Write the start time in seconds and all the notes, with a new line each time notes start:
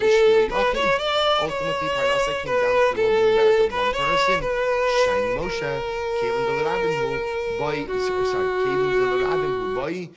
0.00 A4
0.50 B4
0.74 C#5
0.98 D5
1.48 C#5
2.45 B4
2.96 A4
3.70 B4
3.93 C#5
4.40 B4
5.42 A#4
7.87 F#4